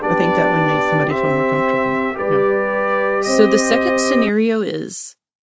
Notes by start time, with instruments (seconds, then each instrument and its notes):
0.00 tuba B3, trombone D4, horn G4, trumpet D5
1.08 tuba C4, trombone C4, trumpet E5
2.14 tuba G3, trombone G4, horn B4, trumpet D5
3.22 tuba C4, horn C5, trumpet D#5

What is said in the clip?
I think that would make somebody feel more comfortable. Yeah. So the second scenario is